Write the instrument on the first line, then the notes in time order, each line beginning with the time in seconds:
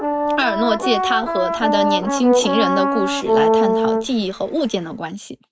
trombone
0.00 D4
0.39 E4
0.82 F#4
1.25 E4
1.61 D4
2.05 C#4
2.21 B3
2.45 C#4
3.23 A3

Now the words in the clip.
阿尔诺借他和他的年轻情人的故事来探讨记忆和物件的关系。